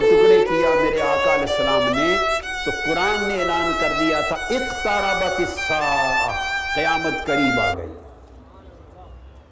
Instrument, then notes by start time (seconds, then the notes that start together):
violin
0.00 A4
0.45 B4
0.97 C#5
1.46 D5
1.93 E5
2.42 F#5
3.37 E5
4.35 F#5
5.56 G5
5.80 A5
6.28 G5
7.27 F5